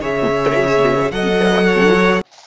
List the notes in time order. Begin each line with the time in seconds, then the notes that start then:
0.00 C#3 G#4 C#5 E5
1.11 F#3 A4 D#5 F#5
1.66 C#5